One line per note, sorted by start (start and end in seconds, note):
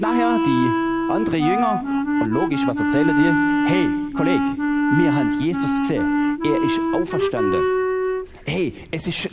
0.00 1.36 E4
1.36 1.81 B3
1.81 2.03 C#4
2.03 2.26 D4
2.29 2.49 E4
2.49 2.72 C#4
2.73 4.10 D4
4.11 4.55 C#4
4.55 5.46 D4
5.48 5.93 C#4
5.93 6.37 D4
6.37 7.06 E4
7.07 7.18 F#4
7.18 7.30 G4
7.33 8.24 F#4